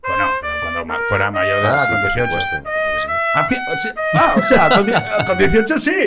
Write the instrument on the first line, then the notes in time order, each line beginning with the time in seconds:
trumpet
0.03 C5
0.42 D5
0.88 A#4
1.33 D#5
1.73 F5
2.17 G5
2.65 D#5
3.07 E5
3.49 F#5
3.96 D#5
4.37 E5
4.82 F#5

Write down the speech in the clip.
Bueno, pero cuando ma- fuera mayor de edad, Ah, sí, con por 18. supuesto, claro que sí. Ah, fi- o sea- ah, o sea, con, con 18 sí.